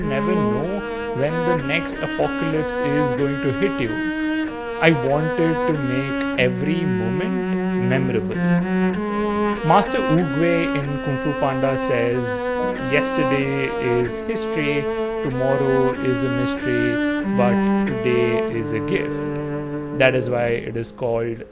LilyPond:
\new Staff \with { instrumentName = "cello" } { \time 4/4 \tempo 4 = 94 gis4 ais4 b8 cis'8 dis'8 cis'8 | b4 cis'4 dis'4 ais4 | b4 cis'4 fis2~ | fis4 f8 fis8 gis4 ais8 c'8 |
cis'4 c'2 b4 | c'4 ais4 a2 | b4 cis'4 d'4 g4 | a4 d2. | }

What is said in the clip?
never know when the next apocalypse is going to hit you. I wanted to make every moment memorable. Master Oogway in Kung Fu Panda says, Yesterday is history, tomorrow is a mystery, but today is a gift. That is why it is called